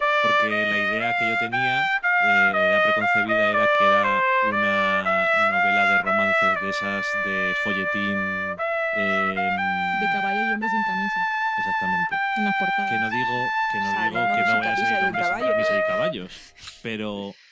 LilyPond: \new Staff \with { instrumentName = "trumpet" } { \time 4/4 \tempo 4 = 119 d''4 dis''4 f''4 g''4 | f''4 dis''4 f''8 dis''8 d''4 | c''4 d''4 e''4 f''4 | e''4 d''2.~ |
d''4 e''4. f''8 g''4~ | g''4 a''2. | g''2 a''2 | f''4 g''4 f''8 dis''4. | }